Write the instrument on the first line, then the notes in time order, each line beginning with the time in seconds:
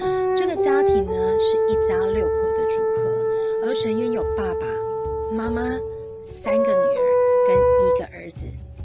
horn
0.00 F#4
0.55 G4
1.06 A4
6.44 C#5
6.96 B4